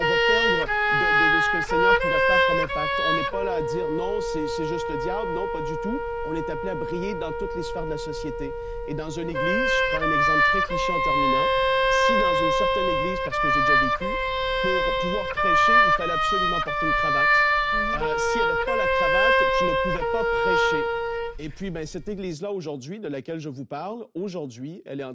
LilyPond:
\new Staff \with { instrumentName = "oboe" } { \time 4/4 \tempo 4 = 90 ais'4 gis'4. ais'8 c''4 | cis''4 ais'2.~ | ais'1~ | ais'2 c''4 d''4 |
c''1 | d''4 c''2 d''4 | dis''4 d''2 ais'4 | c''2 ais'2 | }